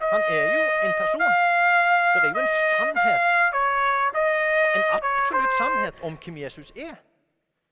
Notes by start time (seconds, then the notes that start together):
0.00 D#5
1.18 F5
2.34 D#5
2.95 F5
3.52 C#5
4.14 D#5
5.01 C#5
5.32 C5